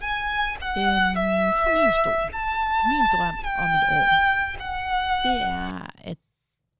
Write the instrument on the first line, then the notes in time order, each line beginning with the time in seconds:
violin
0.00 G#5
0.61 F#5
1.15 E5
2.32 A5
3.43 G5
4.60 F#5